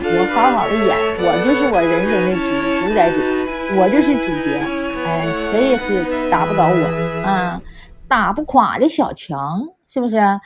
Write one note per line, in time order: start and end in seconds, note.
0.00 0.57 D4
0.00 0.29 F4
0.00 0.28 A4
0.00 0.56 F5
0.28 0.59 G4
0.28 0.56 B4
0.56 1.15 A3
0.56 1.74 A4
0.56 1.17 C#5
0.56 1.14 E5
1.16 1.73 B3
1.16 1.44 D5
1.16 1.72 F#5
1.44 1.73 C#5
1.72 2.03 E4
1.72 2.02 G#4
1.72 2.31 B4
1.72 2.30 G#5
2.02 2.29 D#4
2.02 2.31 F#4
2.29 2.87 C#4
2.29 2.89 E4
2.29 2.88 C#5
2.29 3.45 A5
2.88 3.46 D#4
2.88 3.47 F#4
2.88 4.62 B4
3.45 4.33 E4
3.45 5.78 E4
3.45 5.18 G#5
4.33 4.62 D#4
4.62 4.93 C#4
4.62 5.78 C#5
4.94 5.20 B3
5.20 5.78 A3
5.20 6.07 F#5
5.78 6.35 B3
5.78 6.36 D#4
5.78 7.51 B4
6.10 7.55 E5
6.35 7.50 E3
6.35 7.52 G#4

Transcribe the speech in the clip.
我好好的演，我就是我人生的主主宰者，我就是主角。哎，谁也是打不倒我啊，打不垮的小强，是不是？